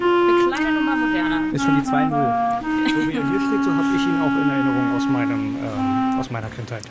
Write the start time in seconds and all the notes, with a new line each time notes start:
0.00 F4
0.52 D#4
1.56 C#4
1.83 C4
2.09 A#3
2.61 D#4
3.13 C#4
5.73 C4